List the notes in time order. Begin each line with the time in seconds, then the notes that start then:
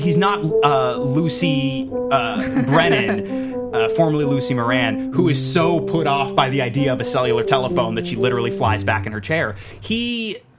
0.00 G#3
0.48 A3
0.94 B3
1.40 C4
1.91 B3
2.35 C4
2.82 G3
3.29 C4
3.50 B3
3.71 A3
4.22 B3
4.66 C4
5.13 C3
5.58 G3
6.77 C4
6.99 B3
7.23 A3
7.43 G3
7.69 F3
8.16 G3
8.63 G2